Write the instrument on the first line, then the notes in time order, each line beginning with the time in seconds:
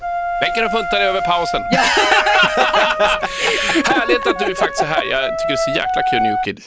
flute
0.00 F5
1.93 D#5
3.20 C#5
5.14 E5
5.80 F#5